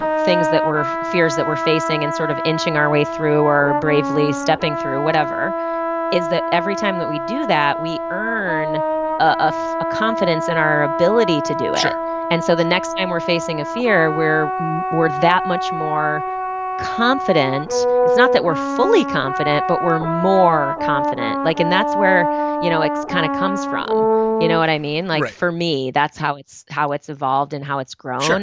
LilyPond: \new Staff \with { instrumentName = "trombone" } { \time 4/4 \tempo 4 = 78 dis'4 e'2.~ | e'8. d'16 cis'4 e'2~ | e'2. dis'4 | e'1~ |
e'2 fis'2~ | fis'2. b4 | cis'4 fis'4 e'4 d'8 cis'8 | d'2 cis'4 a4 | }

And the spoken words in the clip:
things that we're fears that we're facing and sort of inching our way through or bravely stepping through whatever is that every time that we do that we earn a, a f- a confidence in our ability to do it Sure. and so the next time we're facing a fear we're we're that much more confident it's not that we're fully confident but we're more confident like and that's where you know it kind of comes from you know what i mean like Right. for me that's how it's how it's evolved and how it's grown Sure.